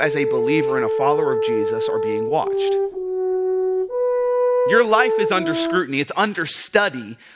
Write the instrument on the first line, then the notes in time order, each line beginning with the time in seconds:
horn
0.00 A4
2.41 G4
2.92 F#4
3.88 B4
4.86 A4
5.31 E4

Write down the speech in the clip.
as a believer and a follower of Jesus, are being watched. Your life is under scrutiny, it's under study